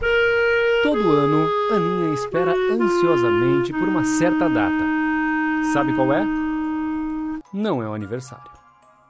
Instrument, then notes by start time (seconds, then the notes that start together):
clarinet
0.01 A#4
0.91 G#4
2.31 F#4
2.77 F4
3.69 D#4